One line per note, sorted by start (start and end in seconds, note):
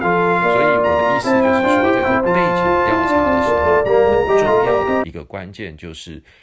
0.00 0.41 F3
0.00 1.23 F4
0.00 0.42 A4
0.00 0.81 F5
0.41 1.22 A#3
0.41 1.23 D5
0.83 1.23 A#5
1.23 1.63 C4
1.23 1.63 E4
1.23 3.03 C5
1.23 1.42 A5
1.42 2.22 G5
1.63 1.81 D4
1.63 1.83 F4
1.81 2.01 E4
1.81 2.03 G4
2.03 2.24 C4
2.03 2.24 E4
2.24 2.64 F3
2.24 3.85 F4
2.24 3.85 A5
2.64 2.84 F4
2.88 3.06 E4
3.03 3.24 D4
3.03 4.24 D5
3.24 3.44 C4
3.46 3.64 A#3
3.64 3.84 A3
3.85 4.04 G3
3.85 4.26 A#3
3.85 5.04 A#5
4.04 4.24 G#3
4.25 4.46 G3
4.25 4.45 G4
4.25 4.64 D#5
4.45 4.63 A3
4.45 4.66 F4
4.63 4.83 A#3
4.63 5.04 G4
4.63 4.84 D5
4.86 5.04 C4
4.86 5.04 D#5